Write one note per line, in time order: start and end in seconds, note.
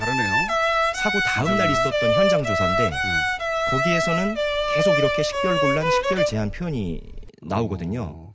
0.00 0.48 A5
0.48 0.94 E5
0.94 1.42 F#5
1.45 1.91 E5
1.91 2.39 D5
2.44 2.91 E5
2.91 3.39 F#5
3.39 4.35 E5
4.35 5.31 D5
5.31 5.80 C#5
5.80 6.03 B4
6.03 6.15 C#5
6.17 6.29 D5